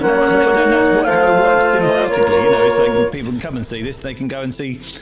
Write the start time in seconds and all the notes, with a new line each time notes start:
0.00 A#3 C#4 C#5 F#5
0.54 D#4
1.03 A3 F4 C5 F5
1.80 D#5
2.08 A#3 A#4 C#5